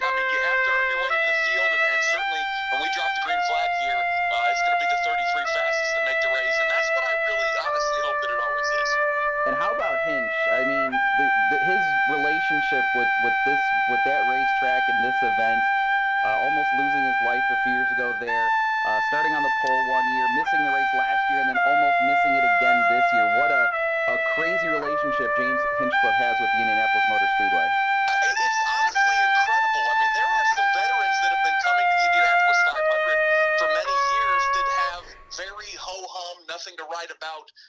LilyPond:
\new Staff \with { instrumentName = "trumpet" } { \time 4/4 \tempo 4 = 55 c''4 e''4 g''4 f''4~ | f''4 e''2 d''4~ | d''4 e''4 g''2~ | g''1~ |
g''8. a''2 g''4 f''16~ | f''4.~ f''16 e''4 d''4 g''16~ | g''2 a''8 g''8 a''4 | g''4 f''4 dis''4 cis''4 | }